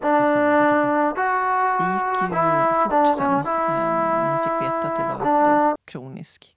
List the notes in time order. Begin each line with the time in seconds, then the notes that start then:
0.02 D4
1.15 F#4
2.33 E4
2.90 D4
3.17 C#4
3.45 E4
5.23 D4